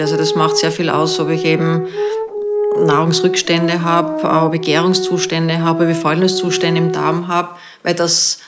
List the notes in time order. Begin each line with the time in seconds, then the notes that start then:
0.01 G#4
0.79 F#4
1.92 G#4
2.09 A4
2.30 G#4
3.03 F#4
3.44 E4
3.78 D#4
4.55 F#4
5.34 E4
6.07 F#4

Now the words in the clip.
Also das macht sehr viel aus, ob ich eben Nahrungsrückstände habe, äh, ob ich Gärungszustände habe, ob ich Fäulniszustände im Darm habe, weil das